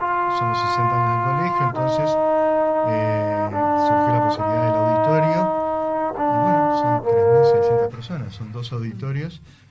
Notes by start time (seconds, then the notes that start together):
0.00 F4
1.74 D#4
3.51 D4
4.38 D#4
6.17 D4
7.02 A#3